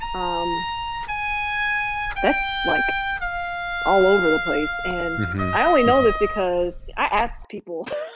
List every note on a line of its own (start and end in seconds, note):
0.00 1.07 A#5
1.08 2.15 G#5
2.15 3.20 G5
3.20 5.34 F5
5.38 6.45 D#5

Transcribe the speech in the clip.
Um that's like all over the place. And hmm I only know Mhm. this because I ask people,